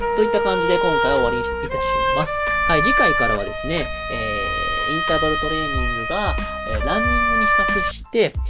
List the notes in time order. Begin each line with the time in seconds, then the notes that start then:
0.00 A#4
1.69 C5
2.25 D5
3.38 D#5
6.79 D5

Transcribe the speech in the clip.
といった感じで今回は終わりにいたします。はい。次回からはですね、えー、インターバルトレーニングが、えー、ランニングに比較して、